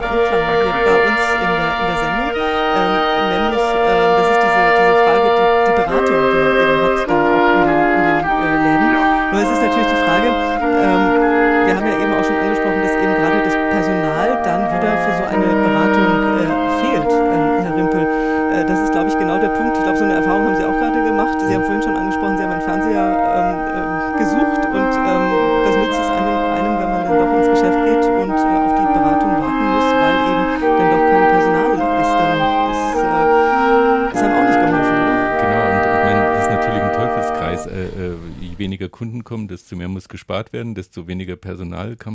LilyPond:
<<
  \new Staff \with { instrumentName = "flute" } { \time 4/4 \tempo 4 = 51 f''2 g''4 f''4~ | f''4 dis''4 f''4 g''4 | f''2 dis''2~ | dis''2 f''4 g''4~ |
g''2.~ g''8 f''8 | g''2 f''2 | g''4 gis''4 g''4 f''8 g''16 gis''16 | g''4 f''8 dis''2~ dis''8 | }
  \new Staff \with { instrumentName = "oboe" } { \time 4/4 d''2 dis''4 d''4~ | d''4 c''4 ais'8 gis'8 g'4 | c''4 ais'8 gis'8 g'2~ | g'8 gis'8 ais'4 c''8 ais'4.~ |
ais'1~ | ais'4 c''2 ais'4~ | ais'4 c''4 g'4 c''4 | ais'4 gis'8 g'2~ g'8 | }
  \new Staff \with { instrumentName = "clarinet" } { \time 4/4 ais'1~ | ais'4 g'4 f'4 dis'4~ | dis'4 d'4 dis'2 | ais4 dis'4. d'8 dis'4~ |
dis'1~ | dis'2. d'4 | dis'1~ | dis'8 c'8 d'4 ais2 | }
  \new Staff \with { instrumentName = "bassoon" } { \time 4/4 ais2 dis'4 ais4~ | ais4 c'4 d'4 dis'4 | gis4 ais4 dis2~ | dis8 f8 g4 gis8 ais8 dis4~ |
dis2. dis'4~ | dis'8 d'8 c'8 ais8 gis4 ais4 | dis'8 d'8 c'4 ais4 gis4 | ais4 ais,4 dis2 | }
>>